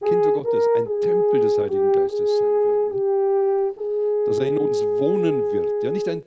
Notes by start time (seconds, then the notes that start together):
0.01 G#4
0.44 A#4
0.86 G#4
1.68 G4
2.08 G#4
2.90 G4
3.76 G#4